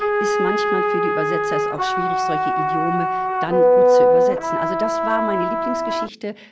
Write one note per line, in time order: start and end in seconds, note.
0.00 1.74 G#4
1.77 3.49 F#4
3.49 4.36 B3
4.36 6.09 E4